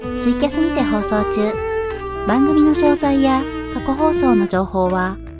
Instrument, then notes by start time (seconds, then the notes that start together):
viola
0.01 B3
0.51 D4
0.99 G4
1.47 A4
1.99 G4
2.74 F4
2.96 D#4
3.99 F4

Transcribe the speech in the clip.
ツイキャスにて放送中。番組の詳細や過去放送の情報は、